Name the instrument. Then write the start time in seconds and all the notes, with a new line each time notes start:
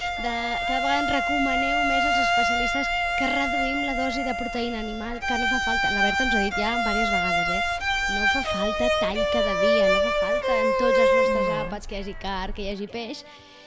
violin
0.00 F5
5.20 G5
6.50 F5
7.80 G5
8.44 D#5
9.15 D5
10.41 C5